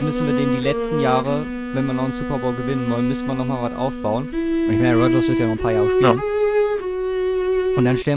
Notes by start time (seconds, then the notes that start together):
0.00 B3
0.63 A#3
1.26 B3
4.32 E4
5.58 F#4
6.17 G#4
6.79 F#4